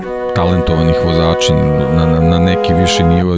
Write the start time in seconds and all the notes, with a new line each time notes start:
0.00 B3 F#4 D#5
1.62 A#3
2.17 G#3 G#4 F5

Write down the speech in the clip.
talentovanih vozača na, na, na neki viši nivo.